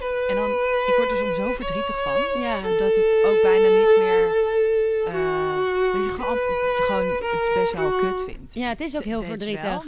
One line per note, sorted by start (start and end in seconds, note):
0.00 1.58 B4
1.61 2.62 C#5
2.62 5.12 A4
5.12 6.17 F#4
6.20 7.21 B4
7.21 7.73 A#4
7.77 8.30 F#4